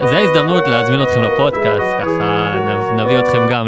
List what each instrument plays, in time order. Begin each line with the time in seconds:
0.00 tuba B3, trombone F#4, horn B4, trumpet D#5
0.49 tuba A#3, horn C#5, trumpet F#5
0.98 tuba B3, horn B4, trumpet D#5
1.26 tuba A#3
1.52 tuba G#3, trombone E4, trumpet E5
1.77 tuba F#3, trombone F#4, trumpet D#5
2.01 tuba E3, trombone G#4, trumpet C#5
2.51 tuba F#3, trombone F#4, horn A#4
3.01 tuba B3, horn B4, trumpet D5